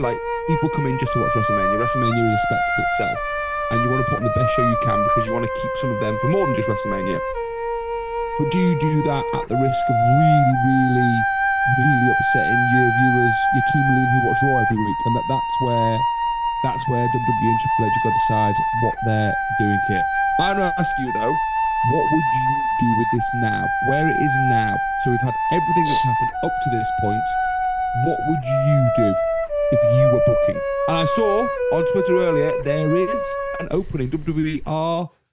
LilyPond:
\new Staff \with { instrumentName = "flute" } { \time 4/4 \tempo 4 = 57 ais'4 d''4 f''4 d''4 | dis''8 d''8 c''2 ais'4~ | ais'4 f''4 g''2~ | g''2 ais''2 |
a''2 g''2 | a''2 g''2 | a''4 fis''2 e''4 | d''4 cis''4 b'4 cis''4 | }